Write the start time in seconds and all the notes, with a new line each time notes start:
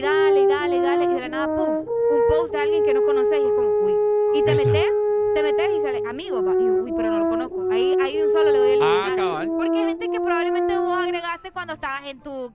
0.00 G4
0.59 F4
1.22 D#4
1.86 A#4
2.49 G#4
6.24 F#4
6.86 E4
7.50 F#4
8.10 G#4
9.03 F#4
9.37 E4
9.98 F4